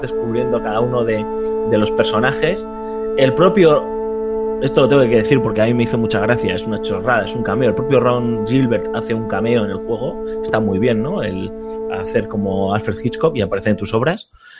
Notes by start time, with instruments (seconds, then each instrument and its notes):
0.00 bassoon A3, clarinet C#4, oboe A4, flute E5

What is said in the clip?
descubriendo a cada uno de, de los personajes. El propio, esto lo tengo que decir porque a mí me hizo mucha gracia, es una chorrada, es un cameo. El propio Ron Gilbert hace un cameo en el juego, está muy bien, ¿no? El hacer como Alfred Hitchcock y aparecer en tus obras.